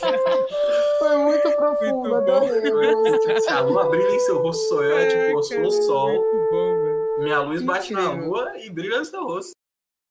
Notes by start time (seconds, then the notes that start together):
0.00 C5
0.51 D5
2.01 C#5
2.50 A4
3.50 B4
4.51 A4
5.49 G#4
5.99 A4